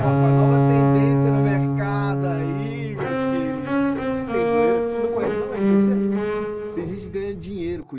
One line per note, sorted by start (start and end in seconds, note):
0.00 3.00 C#3
3.03 3.65 C4
3.65 3.96 C#4
3.97 4.28 C4
4.28 5.22 A#3
5.24 5.55 G#3
5.55 6.16 G3
6.16 6.79 G#3